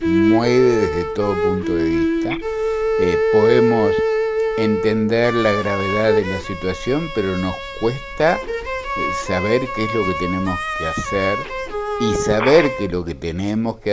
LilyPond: \new Staff \with { instrumentName = "viola" } { \time 4/4 \tempo 4 = 149 e'4 a'2 gis'4 | e'2 a'2~ | a'1~ | a'4 d''4 cis''4 a'8 b'8 |
cis''1~ | cis''8 c''8 ais'8 c''8 cis''4 c''4 | cis''2 dis''4. cis''8~ | cis''8 c''8 gis'2 c''4 | }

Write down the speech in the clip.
mueve desde todo punto de vista. Eh, podemos entender la gravedad de la situación, pero nos cuesta eh, saber qué es lo que tenemos que hacer y saber que lo que tenemos que